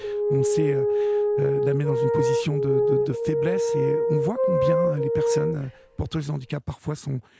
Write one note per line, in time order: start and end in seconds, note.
0.00 1.83 G#4
1.83 2.45 A#4
2.46 3.09 G#4
3.10 4.34 A#4
4.34 4.96 C5
4.96 5.59 A#4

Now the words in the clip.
on sait, la met dans une position de, faiblesse et on voit combien les personnes porteuses de handicap parfois sont,